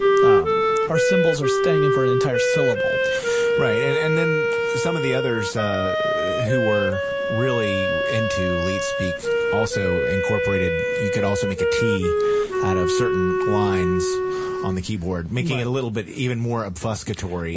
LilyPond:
\new Staff \with { instrumentName = "clarinet" } { \time 4/4 \tempo 4 = 130 g'4 a'4 b'4 g'4~ | g'4 b'4 c''4 ais'4~ | ais'1 | dis''2 c''4 cis''4~ |
cis''1 | ais'4 b'2.~ | b'4 ais'4 gis'4 fis'4~ | fis'1 | }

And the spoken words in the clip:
Um, our symbols are staying in for an entire syllable. Right, and and then some of the others uh, who were really into leet speak also incorporated. You could also make a T out of certain lines on the keyboard, making Right. it a little bit even more obfuscatory.